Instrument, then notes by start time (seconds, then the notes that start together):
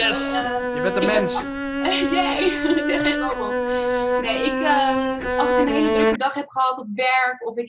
cello
0.00 C#4
0.44 B3
1.41 C#4
2.36 D4
3.32 B3
4.24 C4
5.24 B3
5.67 A3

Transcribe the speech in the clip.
Yes. Eh, Je bent een ben- mens. Jee, ik ben geen robot. Nee, ik, ehm, als ik een hele drukke dag heb gehad op werk of ik